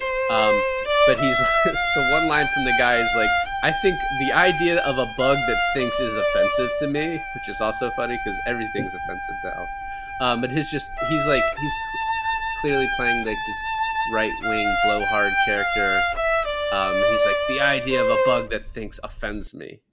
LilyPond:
\new Staff \with { instrumentName = "violin" } { \time 4/4 \tempo 4 = 104 c''4. d''8 e''4 f''4 | g''4 f''4 g''2~ | g''4 f''4 d''2 | g''1~ |
g''2. e''4 | a''2 g''4 a''4~ | a''4 f''4 g''4 f''4 | e''8 d''2~ d''8 c''4 | }